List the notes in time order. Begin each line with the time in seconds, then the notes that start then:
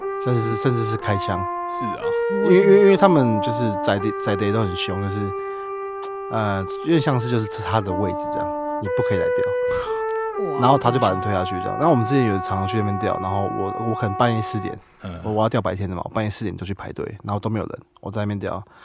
0.00 G4
0.99 F4
2.01 A#4
2.95 D4
3.98 G4
6.89 A4
7.86 D4
8.84 B4
9.85 A4
10.33 G4
10.85 F#4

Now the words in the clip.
甚至是甚至是开枪。是啊，因为因为因为他们就是在地在地都很凶，就是。呃，有点像是就是他的位置这样，你不可以来钓，然后他就把人推下去这样。那我们之前有常常去那边钓，然后我我可能半夜四点，我我要钓白天的嘛，半夜四点就去排队，然后都没有人，我在那边钓。